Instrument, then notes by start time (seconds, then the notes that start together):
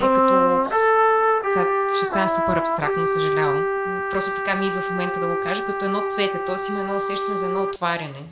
trombone
0.00 C4
0.71 A4
1.43 G4
2.11 E4
2.84 G4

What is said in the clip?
е като... Сега ще стане супер абстрактно, съжалявам. Просто така ми идва в момента да го кажа, като едно цвете. Т.е. има едно усещане за едно отваряне,